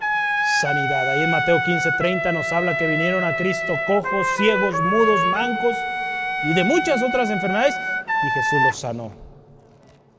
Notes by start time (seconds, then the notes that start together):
0.00 G#5
0.65 F#5
2.00 E5
4.04 C5
4.37 B4
4.72 C#5
5.35 F#5
8.07 A5